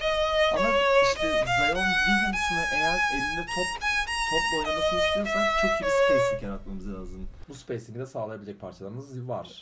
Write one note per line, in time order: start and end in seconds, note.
0.00 0.56 D#5
0.56 1.15 C#5
1.16 1.45 D#5
1.46 1.74 F5
1.74 2.32 F#5
2.32 3.47 G#5
3.47 3.76 A#5
3.81 4.06 G#5
4.06 4.64 A#5
4.64 5.23 D#5
5.25 5.82 E5
5.82 6.40 C#5